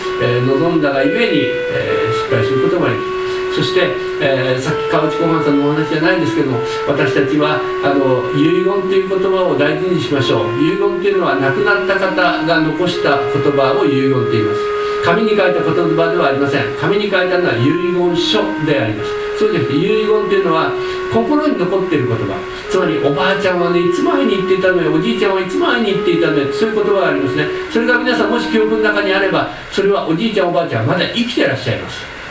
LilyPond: \new Staff \with { instrumentName = "clarinet" } { \time 4/4 \tempo 4 = 65 fis'4 b'4 a'8 g'8 fis'4~ | fis'4 a'4. e'8 a'8 g'8 | fis'2. f'4 | fis'4 dis'4 gis'2~ |
gis'2~ gis'8 fis'8 f'8 dis'8~ | dis'8 gis'4 fis'2~ fis'8~ | fis'8 gis'4 fis'2~ fis'8 | gis'4 fis'4 dis'2 | }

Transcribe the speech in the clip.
え、望んだがゆえに、え、失敗することもありそして、えー、さっき川内公判さんのお話じゃないですけども私たちはあの遺言という言葉を大事にしましょう。遺言というのは亡くなった方が残した言葉を遺言と言います。紙に書いた言葉ではありません。紙に書いたのは遺言書であります。そうじゃなくて遺言っていうのは心に残っている言葉。つまりおばあちゃんはねいつも会いに行っていたのよおじいちゃんはいつも会いに行っていたのよそういう言葉がありますね。それが皆さんもし記憶の中にあればそれはおじいちゃんおばあちゃんまだ生きてらっしゃいます。